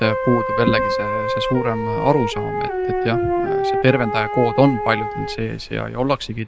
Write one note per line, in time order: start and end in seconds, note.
0.00 1.53 C5
1.53 2.30 A#4
2.31 2.68 G#4
2.68 3.07 F#4
3.09 3.45 F4
3.45 3.83 G4
3.85 5.39 G#4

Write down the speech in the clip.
puudub jällegi see, see suurem arusaam, et, et jah, see tervendaja kood on paljudel sees ja, ja ollaksegi